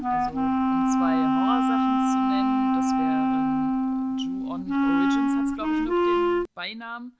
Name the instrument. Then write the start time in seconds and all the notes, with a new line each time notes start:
clarinet
0.00 B3
0.32 C4
4.66 C#4
5.59 D#4
5.87 F4